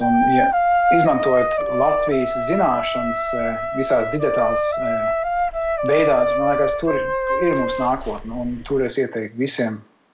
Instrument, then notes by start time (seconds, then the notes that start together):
flute
0.00 G5
0.52 F5
1.05 D#5
1.57 D5
2.10 E5
4.19 D5
4.72 E5
5.23 F5
5.52 E5
5.77 D5
6.86 C5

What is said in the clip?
Un, ja izmantojot Latvijas zināšanas eh, visās digitālās eh, veidās, man liekas, tur ir mūsu nākotne, un tur es ieteiktu visiem